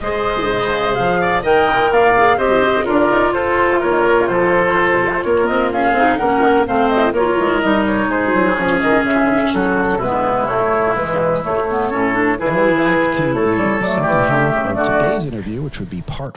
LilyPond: <<
  \new Staff \with { instrumentName = "flute" } { \time 4/4 \tempo 4 = 126 dis''2 f''4 g''4 | f''4 dis''4 d''4 c''4 | cis''4 c''2 cis''8 dis''8 | f''4 fis''4 f''8 dis''8 cis''4 |
dis''8 cis''8 c''4 cis''8 dis''8 e''4 | a'4 b'4 cis''4 b'4 | cis''2 b'2 | cis''4 d''4 e''4 d''4 | }
  \new Staff \with { instrumentName = "oboe" } { \time 4/4 c''2~ c''8 d''8 dis''4 | d''4 c''4 ais'4 a'4 | ais'4 a'2 ais'4 | gis'4 ais'4 c''4 ais'4~ |
ais'4 gis'2. | fis'4 e'2.~ | e'4 a'4 gis'2 | a'4. g'4. fis'4 | }
  \new Staff \with { instrumentName = "clarinet" } { \time 4/4 gis'2. ais'4~ | ais'8 gis'8 g'4 f'2~ | f'1~ | f'8 dis'8 cis'4 c'4 f'4 |
dis'2 cis'2~ | cis'4 b4 a4 e4 | a8 b8 cis'8 d'8 e'2~ | e'4 a2. | }
  \new Staff \with { instrumentName = "bassoon" } { \time 4/4 gis2 f4 dis4 | ais4 c'4 d'8 dis'8 f'4 | ais4 f2 ais8 c'8 | cis'8 c'8 ais4 a4 ais8 gis8 |
g4 gis8 fis8 f8 dis8 cis4 | fis4 gis4 a4 gis4 | a4 a,4 e2 | a8 g8 fis8 e8 d8 cis8 d4 | }
>>